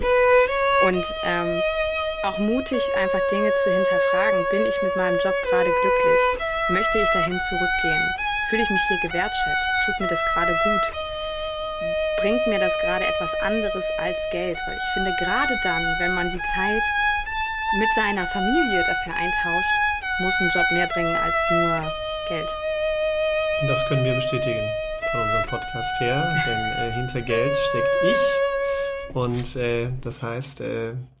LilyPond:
\new Staff \with { instrumentName = "violin" } { \time 4/4 \tempo 4 = 66 b'8 cis''8 dis''2 cis''4~ | cis''2 b'4 e''4 | fis''4 gis''4 fis''4 e''4 | dis''1 |
fis''2 gis''4 a''4 | fis''4 gis''4 fis''4 e''4 | dis''2.~ dis''8 e''8 | fis''2 cis''2 | }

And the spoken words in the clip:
Mhm. Und ähm, auch mutig, einfach Dinge zu hinterfragen. Bin ich mit meinem Job gerade glücklich? Möchte ich dahin zurückgehen? Fühle ich mich hier gewertschätzt? Tut mir das gerade gut? Bringt mir das gerade etwas anderes als Geld? Weil ich finde, gerade dann, wenn man die Zeit mit seiner Familie dafür eintauscht, muss ein Job mehr bringen als nur Geld. Das können wir bestätigen von unserem Podcast her, denn äh, hinter Geld steckt ich. Und äh, das heißt, äh, äh,